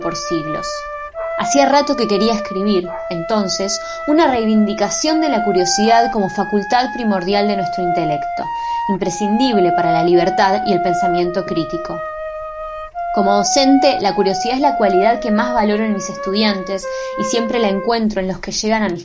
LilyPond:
\new Staff \with { instrumentName = "flute" } { \time 4/4 \tempo 4 = 107 d''2 e''8 f''8 d''4~ | d''4 e''2.~ | e''4 f''4 g''4 gis''4~ | gis''4 f''2 ais''4 |
gis''4 f''4 fis''4 f''4 | dis''2. f''4 | fis''4 gis''8 fis''8 f''4 dis''4 | cis''2 c''2 | }